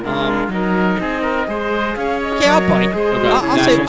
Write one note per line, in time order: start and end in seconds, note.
0.00 0.47 G#3
0.00 0.50 D4
0.00 0.52 F4
0.00 0.48 A#4
0.47 0.96 F#3
0.47 1.46 D#4
0.47 1.00 A#4
0.47 1.95 D#5
1.00 1.47 C4
1.00 1.21 G#4
1.21 1.46 A#4
1.46 1.96 G#3
1.46 2.43 G#4
1.46 1.97 C5
1.95 2.44 C#4
1.95 2.94 C#5
1.95 2.19 F5
2.21 3.40 D#5
2.44 2.92 F#3
2.44 2.92 A#4
2.92 3.40 G#3
2.92 3.16 G#4
2.92 3.40 C5
3.16 3.40 F#4
3.40 3.87 C#3
3.40 3.87 E4
3.40 3.87 G#4
3.40 3.87 C#5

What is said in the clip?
Um. Okay, I'll bite. Okay, I'll, I'll say Nationals?